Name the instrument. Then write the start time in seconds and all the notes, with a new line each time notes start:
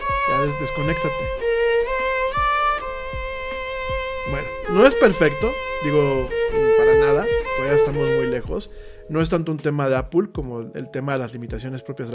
viola
0.00 C#5
0.46 C5
1.40 A#4
1.86 C5
2.32 D5
2.81 C5
4.64 G#4
4.90 A#4
5.12 C5
6.30 A#4
6.51 A4
7.22 A#4
7.45 C5
7.68 A4
7.94 A#4